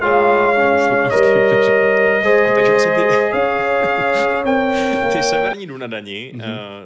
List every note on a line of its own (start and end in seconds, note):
0.00 1.11 G#3
0.00 0.56 F4
0.00 2.23 C#5
0.00 1.09 F5
0.56 1.11 C#4
1.09 2.21 G3
1.09 2.22 A#4
1.09 3.32 D#5
2.21 3.32 G#3
2.21 4.44 G#4
2.21 3.31 C5
3.31 4.44 C#4
3.31 5.53 C#5
3.31 4.43 F5
4.44 5.00 C4
4.44 5.53 A#4
4.44 5.53 G5
5.01 5.53 A#3